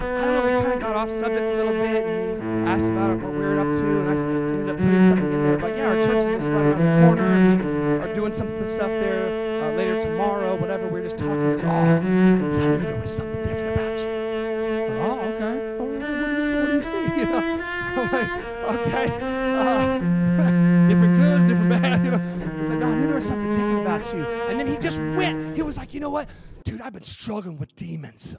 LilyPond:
\new Staff \with { instrumentName = "cello" } { \time 4/4 \tempo 4 = 75 b4 a2 a,4 | d2 fis8 d8 a4 | d8 e8 fis8 d8 a2~ | a2 d8 e8 fis8 d8 |
a1 | d'4 e'4 f'4 ais4 | c'4 f2. | dis4 gis4 ais4 dis4 | }